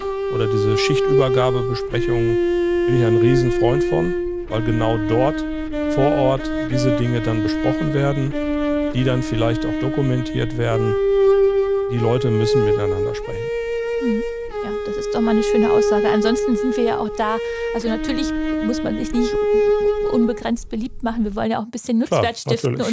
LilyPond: \new Staff \with { instrumentName = "viola" } { \time 4/4 \tempo 4 = 94 g'2. f'4~ | f'2. dis'4~ | dis'4 d'4 dis'8 d'8 dis'4~ | dis'4 d'4 dis'2~ |
dis'8. g'2 gis'4~ gis'16~ | gis'8. ais'2 gis'4~ gis'16~ | gis'2. ais'4 | dis'2 gis'2 | }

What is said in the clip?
oder diese Schichtübergabebesprechung bin ich ein Riesenfreund von, weil genau dort vor Ort diese Dinge dann besprochen werden, die dann vielleicht auch dokumentiert werden. Die Leute müssen miteinander sprechen. Mhm. Ja, das ist doch mal eine schöne Aussage. Ansonsten sind wir ja auch da. Also natürlich muss man sich nicht unbegrenzt beliebt machen. Wir wollen ja auch ein bisschen Nutzwert Klar, stiften natürlich.